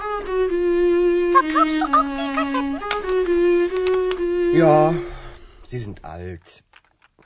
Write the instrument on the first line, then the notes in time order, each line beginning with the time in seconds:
viola
0.00 G#4
0.26 F#4
0.48 F4
1.40 D#4
1.85 C#4
2.80 G#4
3.03 F#4
3.25 F4
3.69 F#4
4.17 F4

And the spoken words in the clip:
Verkaufst du auch die Kassetten? Ja, sie sind alt.